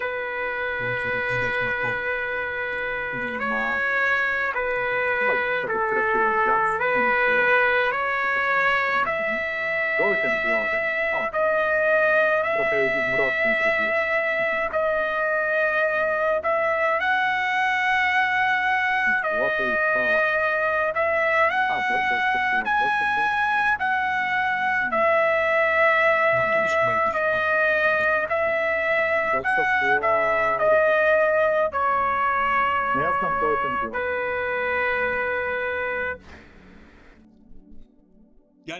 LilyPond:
\new Staff \with { instrumentName = "trumpet" } { \time 4/4 \tempo 4 = 53 b'2. cis''4 | b'4 a'4 b'4 cis''4 | e''2 dis''4 e''4~ | e''4 dis''4. e''8 fis''4~ |
fis''4 dis''4. e''8 fis''4 | gis''4 fis''4 e''2 | dis''4 e''4 fis''8 e''8 dis''4 | cis''2 b'2 | }